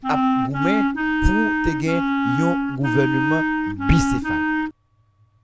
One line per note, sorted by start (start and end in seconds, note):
0.03 0.49 C4
0.51 0.94 C#4
0.94 1.84 D#4
1.84 2.77 C#4
2.81 3.75 D#4
3.76 4.21 C#4
4.21 4.67 D#4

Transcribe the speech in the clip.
à Goumé pour te un gouvernement bicéphale.